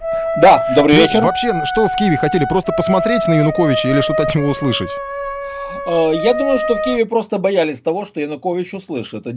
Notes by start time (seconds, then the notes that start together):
0.00 E5
0.87 F#5
2.63 E5
3.47 D#5
4.36 C#5
6.09 D#5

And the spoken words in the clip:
Да, добрый ну, вечер. Вообще, что в Киеве хотели? Просто посмотреть на Януковича или что-то от него услышать? Э, я думаю, что в Киеве просто боялись того, что Янукович услышит.